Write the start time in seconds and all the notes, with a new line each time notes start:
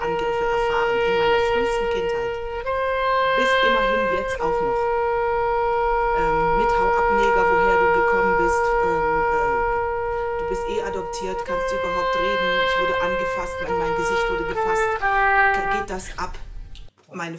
0.00 A#4
2.64 C5
4.38 A#4
11.47 C5
13.67 A#4
14.55 A4
15.00 G4